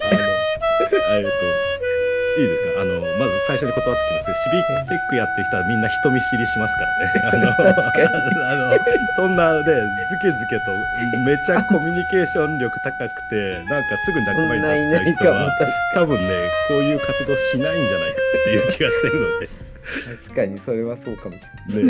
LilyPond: \new Staff \with { instrumentName = "clarinet" } { \time 4/4 \tempo 4 = 99 dis''4 e''8 dis''8 cis''4 b'4~ | b'4 cis''4 dis''4 e''4 | fis''1~ | fis''1~ |
fis''1~ | fis''2~ fis''8 gis''4.~ | gis''4 fis''8 f''4 dis''4. | cis''8 c''8 cis''4 c''4 ais'4 | }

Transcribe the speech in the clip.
あのえっといいですか？あのまず最初に断ってきますけどシビックテックやってる人はみんな人見知りしますからね。あの 確かに。あのそんなねずけずけとめちゃコミュニケーション力高くてなんかすぐ仲間になっないなちゃう人は多分ねこういう活動しないんじゃないかっていう気がしてるので。に。確かに、それはそうかもしれない。